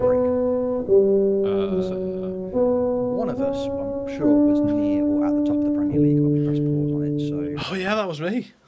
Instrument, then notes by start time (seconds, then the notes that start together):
tuba
0.00 B3
0.87 G3
1.69 F#3
2.52 B3
3.37 C#4
4.20 D4
5.91 D3